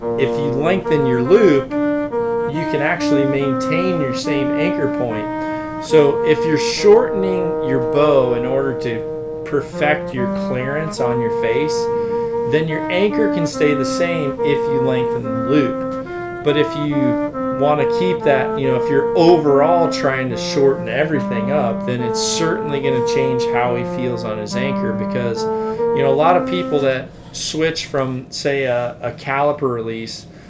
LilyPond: \new Staff \with { instrumentName = "bassoon" } { \time 4/4 \tempo 4 = 71 ais,4 ais8 c'8 d'8 ais8 dis'8 d'8 | c'4 d'4 dis'4 ais4 | dis2.~ dis8 f8 | g8 gis8 ais2 dis'8 d'8 |
c'4 ais4 c'4 f'8 e'8 | d'8 c'8 ais8 a8 ais4 c'4 | f4 g4 a4 ais4 | f4 g4 a8 ais8 c'4 | }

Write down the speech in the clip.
if you lengthen your loop, you can actually maintain your same anchor point. So if you're shortening your bow in order to perfect your clearance on your face, mm-hmm. then your anchor can stay the same if you lengthen the loop. But if you want to keep that, you know, if you're overall trying to shorten everything up, then it's certainly going to change how he feels on his anchor because, you know, a lot of people that switch from, say, a, a caliper release,